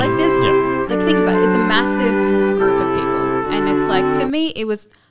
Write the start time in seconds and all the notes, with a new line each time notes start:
0.00 C3 E4 G4 C5
0.86 F#3 D4 A4 D5
1.33 C5
1.71 G3 G4 B4
2.57 C3 E4 A4
3.43 D3 D4 F#4
3.86 C4